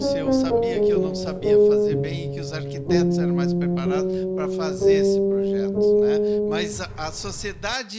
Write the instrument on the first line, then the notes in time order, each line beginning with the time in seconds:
tuba
0.00 C#4
0.25 C4
0.50 A#3
0.74 G#3
0.93 F#3
1.44 G#3
1.91 C#3
2.88 F3
3.83 F#3
4.80 G3
5.74 G#3